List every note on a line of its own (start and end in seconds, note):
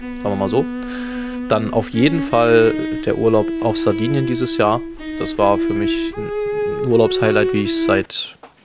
0.00 1.92 B3
1.93 2.29 C#4
2.29 3.04 D#4
3.04 4.96 E4
4.99 5.37 D#4
5.38 6.12 E4
6.12 6.89 G#4
6.91 7.64 F#4
7.64 8.02 E4